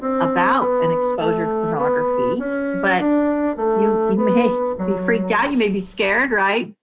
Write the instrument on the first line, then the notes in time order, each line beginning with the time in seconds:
bassoon
0.00 C4
0.58 B3
1.18 A3
1.76 B3
2.38 C#4
2.98 D4
3.56 A3
4.16 B3
4.78 F#3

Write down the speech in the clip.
about an exposure to pornography, but you you may be freaked out, you may be scared, right?